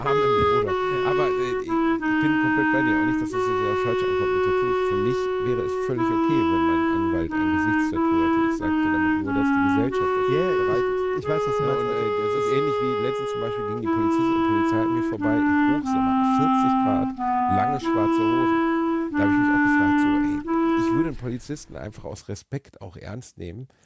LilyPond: \new Staff \with { instrumentName = "clarinet" } { \time 4/4 \tempo 4 = 91 gis'4 fis'4. e'8 dis'4~ | dis'4 fis'2.~ | fis'4 e'2 dis'4 | e'4 dis'4 cis'4 fis'4~ |
fis'4 gis'2.~ | gis'4 e'2 d'4 | c'2 b4 e'4~ | e'4 d'2 e'4 | }